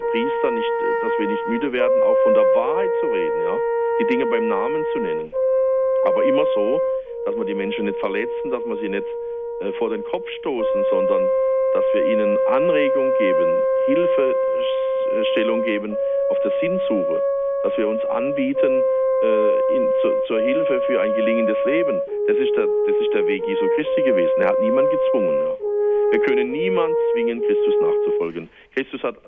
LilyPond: \new Staff \with { instrumentName = "horn" } { \time 4/4 \tempo 4 = 68 ais'2 c''4 ais'4~ | ais'2 c''2 | ais'1 | c''1~ |
c''2 cis''2~ | cis''4 c''2 cis''4~ | cis''4 gis'4. ais'8 c''4~ | c''4 gis'4 ais'4 gis'4 | }